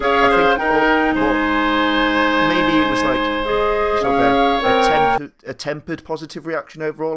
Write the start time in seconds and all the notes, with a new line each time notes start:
0.00 C#4 G#4 C#5 F5
0.30 C5
0.56 D#4 A#4 G5
1.14 G#3 C5 G#5
3.44 G#4 D#5
4.00 C#4 C#5 F5
4.61 C4 A#4 G5
4.91 A#3